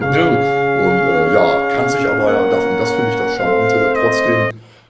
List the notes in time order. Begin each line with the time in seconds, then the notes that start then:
0.00 C#3 C#4 G#4 F5
1.13 C#4
2.25 A#3 A#4 F#5
3.38 A3 C4 C5 F5
3.95 D#5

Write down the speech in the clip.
Ja. Und äh, ja, kann sich aber, ja, das, und das finde ich das Charmante, trotzdem